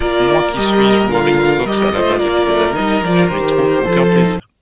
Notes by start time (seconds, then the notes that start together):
0.00 A#3 F4 A#4 D5
0.55 G3 G4 D#5
1.07 D3 F4 F5
1.65 G3 G4 D#5
1.93 A3 F4 C5
2.18 A#3 A#4 D5
2.46 A3
2.73 G3 D#4 D#5
3.02 F3 F4 D5
3.28 D#3 G4 C5
3.83 F3 F4 A4
4.10 D#4